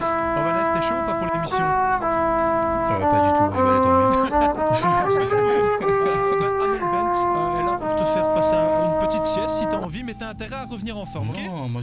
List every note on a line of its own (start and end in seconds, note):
0.00 1.49 E4
1.50 2.01 F#4
2.01 3.00 E4
3.00 3.50 D4
3.54 4.29 C4
4.29 4.55 D4
4.55 4.81 D#4
4.81 5.04 F4
5.04 5.29 G4
5.29 5.79 G#4
5.81 6.79 G4
6.79 7.80 F4
7.80 9.82 D#4